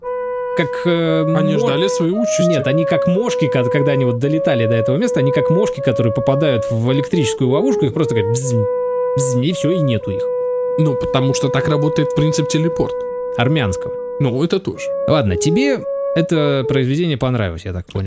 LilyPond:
\new Staff \with { instrumentName = "horn" } { \time 4/4 \tempo 4 = 114 b'2 cis''4 b'4 | dis''4 cis''4 b'2 | cis''4. b'4. cis''4~ | cis''4 b'8 a'8 gis'4 ais'4 |
b'2 cis''4 b'4~ | b'1~ | b'1 | cis''4 gis'4 cis''4 b'8 a'8 | }